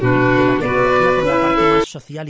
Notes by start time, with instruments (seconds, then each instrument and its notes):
0.00 tuba B2, clarinet D4, violin F#4, oboe B4
0.60 tuba B3, clarinet F#4, violin B4, oboe D5
1.21 tuba C#4, clarinet E4, oboe E5
1.55 violin A4